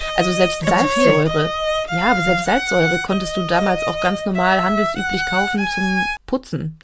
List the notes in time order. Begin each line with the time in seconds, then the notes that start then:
0.00 D#5
0.63 C#5
1.25 D#5
1.87 F5
2.46 F#5
3.08 D#5
4.35 E5
4.95 F#5
5.57 G#5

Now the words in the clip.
Also selbst Salzsäure. Ja, aber selbst Salzsäure konntest du damals auch ganz normal handelsüblich kaufen zum Putzen.